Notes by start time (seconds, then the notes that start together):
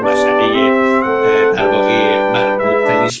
0.00 B3 D4 G4 D5
0.53 C4 E5
1.02 A3 A4 F#5
1.56 G3 D4 B4 G5
2.59 G#3 E4 E5
2.83 D4